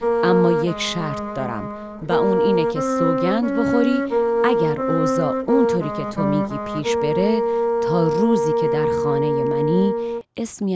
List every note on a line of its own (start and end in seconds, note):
0.00 0.65 A#3
0.65 2.01 G#3
2.08 2.73 A#3
2.73 3.41 C4
3.41 4.09 C#4
4.09 4.75 A#3
4.75 5.44 C4
5.46 5.79 A#3
5.79 6.13 G#3
6.15 6.48 G3
6.48 6.82 G#3
6.82 10.21 A#3